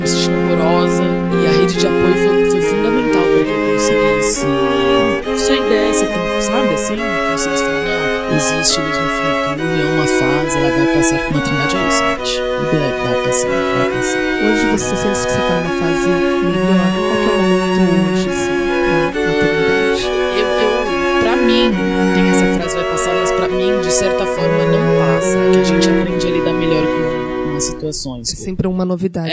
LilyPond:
<<
  \new Staff \with { instrumentName = "violin" } { \time 4/4 \tempo 4 = 69 f'4. g'8 gis'4 ais'4 | c''4 cis''4 dis''2 | e''8 fis''4 gis''8 e''4 fis''4 | gis''4 fis''8 e''8 dis''4. e''8 |
fis''4 gis''2 ais''4~ | ais''4 gis''4 fis''4 gis''4~ | gis''4 fis''4 e''4 dis''4 | cis''2 b'2 | }
  \new Staff \with { instrumentName = "violin" } { \time 4/4 c'2 f'8 gis'4 g'8 | gis'4 g'4 gis'4 c''4 | cis''4 dis''4 cis''4 b'4~ | b'4 cis''4 b'2~ |
b'8 ais'8 dis''4 cis''2~ | cis''4. b'8 a'4 d''4 | cis''8 b'8 ais'4 cis''4 b'4~ | b'4 ais'4 fis'2 | }
  \new Staff \with { instrumentName = "viola" } { \time 4/4 gis4. ais8 c'4 dis'4~ | dis'4 cis'4 c'8 dis'8 gis'4~ | gis'2. fis'4 | e'4 cis'4 fis'2~ |
fis'2 f'4 fis'4~ | fis'4 f'4 fis'2 | f'4 cis'4 fis'2 | gis'4 fis'8 e'8 dis'2 | }
  \new Staff \with { instrumentName = "cello" } { \time 4/4 f2. dis4 | gis4 ais4 c'4 gis4 | cis'4 c'4 cis'4 dis'4 | e'4 ais4 b4. cis'8 |
dis'4 b4 cis'4 fis8 gis8 | fis4 cis'4 d'8 cis'8 b4 | cis'4 fis4 ais4 b4 | e4 fis4 b,2 | }
>>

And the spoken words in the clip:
me sentindo horrorosa. E a rede de apoio foi, foi fundamental para que eu conseguisse sair dessa, sabe assim? Conseguisse falar, não, existe luz no fim do túnel, é uma fase, ela vai passar, porque maternidade é isso, né, bicho? Tudo é vai passar, vai passar. Hoje você sente que você tá numa fase melhor? Qual que é o momento hoje, assim, da maternidade? Eu, eu, pra mim, tem essa frase vai passar, mas pra mim, de certa forma, não passa. Que a gente aprende a lidar melhor com, com as situações. É sempre uma novidade.